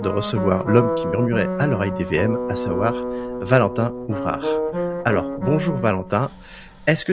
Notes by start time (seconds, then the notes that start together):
0.00 G#3
0.34 F#3
0.63 E3
1.30 F#3
2.13 B2
4.08 C#3
4.41 D#3
4.71 F3
5.05 C#3
5.40 F#3